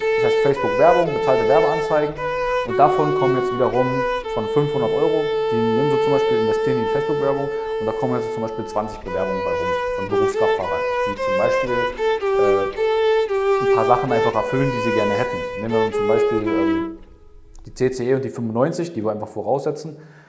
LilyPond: \new Staff \with { instrumentName = "violin" } { \time 4/4 \tempo 4 = 113 a'4 b'4 a'2 | b'4 fis'2 b'4 | a'1~ | a'1~ |
a'4 b'2 g'8 a'8 | b'4 c''4 b'8 a'8 g'4 | a'4 g'4. a'8 b'4~ | b'4. a'8 gis'4 e'4 | }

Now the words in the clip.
das heißt Facebook-Werbung, bezahlte Werbeanzeigen. Und davon kommen jetzt wiederum von 500 Euro, die nehmen so zum Beispiel, investieren in Facebook-Werbung und da kommen jetzt zum Beispiel 20 Bewerbungen bei rum von Berufskraftfahrern, die zum Beispiel äh, ein paar Sachen einfach erfüllen, die sie gerne hätten. Nehmen wir zum Beispiel ähm, die CCE und die 95, die wir einfach voraussetzen,